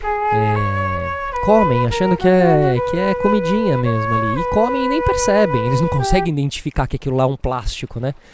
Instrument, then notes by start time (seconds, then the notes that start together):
flute
0.02 G#4
0.55 C#5
1.32 B4
1.90 A#4
2.19 F#4
2.74 B4
3.84 C#5
4.36 B4
5.99 G4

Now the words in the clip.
É, comem achando que é, que é comidinha mesmo ali. E comem e nem percebem. Eles não conseguem identificar que aquilo lá é um plástico, né?